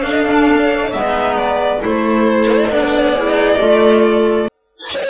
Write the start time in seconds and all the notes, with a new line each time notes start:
0.00 D4 A4 F5
0.91 G#3 B3 B4 E5
1.36 D5
1.80 A3 E4 A4 C5
2.68 B3 D4 D5
3.16 E4 G#4
3.59 A3 F4 A4